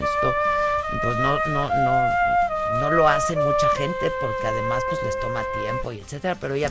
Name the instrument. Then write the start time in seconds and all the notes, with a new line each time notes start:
flute
0.00 D5
0.82 D#5
1.68 F5
2.48 D#5
3.34 D5
3.76 C5